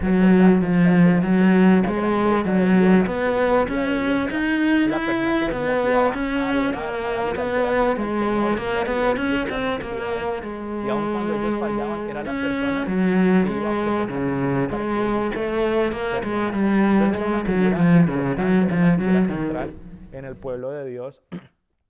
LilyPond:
\new Staff \with { instrumentName = "cello" } { \time 4/4 \tempo 4 = 98 fis4 f4 fis4 gis4 | fis4 b4 cis'4 dis'4 | e'4 b4 cis'4 ais4 | b4 gis4 ais8 b8 cis'8 c'8 |
ais4 gis2. | cis'4 fis4 gis4 cis4 | gis4 a4 ais8 gis8 g4 | gis8 fis8 f8 cis8 fis8 f8 fis8 dis8 | }